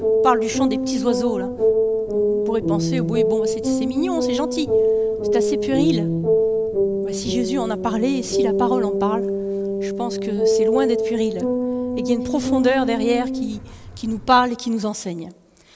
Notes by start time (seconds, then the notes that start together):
0.00 A3
0.54 C4
1.05 B3
1.58 A3
2.07 G#3
2.62 E3
3.12 A3
3.63 C4
4.15 B3
4.67 A3
5.19 G#3
5.73 E3
6.23 A3
6.73 G3
7.25 F#3
8.30 G3
10.36 A3
11.39 B3
12.43 C4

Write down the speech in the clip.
On parle du chant des petits oiseaux. On pourrait penser, oui, bon, c'est mignon, c'est gentil. C'est assez puéril. Bah, si Jésus en a parlé et si la parole en parle, je pense que c'est loin d'être puéril. Et qu'il y a une profondeur derrière qui nous parle et qui nous enseigne.